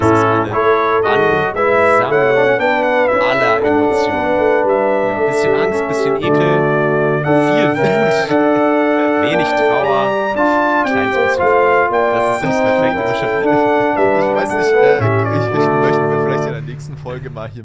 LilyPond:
<<
  \new Staff \with { instrumentName = "trumpet" } { \time 4/4 \tempo 4 = 116 a'4 cis''4 dis''4 e''4 | fis''4 g''8 fis''8 e''4 fis''4~ | fis''4 e''2. | d''2 fis''4 g''4 |
fis''2 g''4 ais''4 | a''4 g''4 f''4 g''4~ | g''2 fis''4 e''8 fis''16 g''16 | fis''4 e''8 d''2~ d''8 | }
  \new Staff \with { instrumentName = "horn" } { \time 4/4 e'4 a'2 b'4 | cis''4 b'4. a'4. | b'2 a'4. g'8 | fis'2 d''4 e''4 |
d''1~ | d''4. c''4. d''4 | c''4 ais'8 a'4. b'4 | a'4 g'8 fis'2~ fis'8 | }
  \new Staff \with { instrumentName = "trombone" } { \time 4/4 cis'4 e'4 fis'4 e'4~ | e'8 d'16 cis'16 d'4 e'4 d'4~ | d'2. cis'4 | a2 a'4 ais'4 |
a'2 d'4 g'4 | f'4 g'4 f'2 | dis'4 e'4 d'2~ | d'8 b8 cis'4 a2 | }
  \new Staff \with { instrumentName = "tuba" } { \time 4/4 a,4 a4 gis8 fis8 gis4 | a4 b4 cis'4 d'8 cis'8 | b8 a8 g4 a8 g8 a4 | d2 d'4 cis'4 |
d'2 ais8 a8 g4 | d'4 c'8 ais8 a4 ais4 | c'4 cis'4 d'4 g4 | a4 a,4 d2 | }
>>